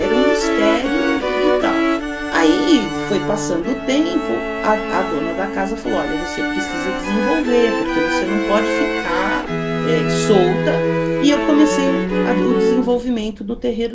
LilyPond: <<
  \new Staff \with { instrumentName = "violin" } { \time 4/4 \tempo 4 = 149 d''4 e''4 fis''4 d''4 | e''4 fis''2.~ | fis''4 e''2.~ | e''2~ e''8 fis''4.~ |
fis''4. gis''4 a''4 g''8~ | g''8 fis''2. e''8~ | e''2 b'2 | cis''2 b'4 a'4 | }
  \new Staff \with { instrumentName = "violin" } { \time 4/4 a'4. b'8 cis''4 b'4 | a'1~ | a'1~ | a'1~ |
a'4. b'4 a'4 b'8~ | b'8 c''2 b'4 gis'8~ | gis'1 | a'2 gis'8 fis'4. | }
  \new Staff \with { instrumentName = "viola" } { \time 4/4 fis'4 e'4 cis'4 fis'4 | e'4 d'2.~ | d'4 cis'2.~ | cis'2~ cis'8 d'4.~ |
d'2~ d'8 e'4.~ | e'2~ e'8 dis'4 b8~ | b2~ b8 e'4.~ | e'4 fis'8 e'8 d'4 cis'4 | }
  \new Staff \with { instrumentName = "cello" } { \time 4/4 d'4 cis'4 ais4 b4 | cis'4 d'2 d4~ | d4 a2.~ | a2~ a8 d'4.~ |
d'8 c'4 b4 c'4 b8~ | b8 a2 b4 e8~ | e1 | a8 gis8 fis2. | }
>>